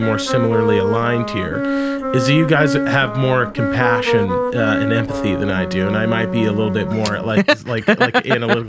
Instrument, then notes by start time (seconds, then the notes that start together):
bassoon
0.00 C#4
0.25 C4
0.49 A#3
1.00 G#3
1.50 C#4
2.00 C4
2.52 C#4
3.00 G#3
3.56 C#4
3.77 B3
4.04 A#3
4.26 B3
4.54 C#4
5.07 C#3
5.55 F#3